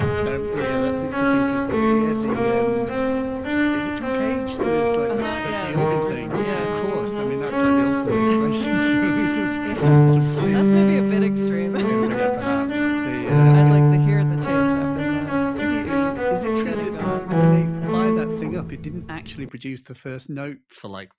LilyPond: \new Staff \with { instrumentName = "double bass" } { \time 4/4 \tempo 4 = 104 gis4 c'4 cis'4 a4 | ais4 c'4 d'4 c'4 | ais4 dis'4 dis4 gis4~ | gis4 cis'4 a4 d'4~ |
d'4 d4 g2~ | g8 a8 b8 cis'8 d'4 d4~ | d4 cis'4 d'8 cis'8 d'8 cis'8 | b8 a8 gis8 fis8 e4 a4 | }